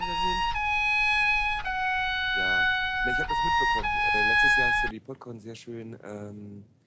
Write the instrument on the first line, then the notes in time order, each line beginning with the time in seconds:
oboe
0.00 A#5
0.54 G#5
1.64 F#5
3.28 A#5
3.83 G#5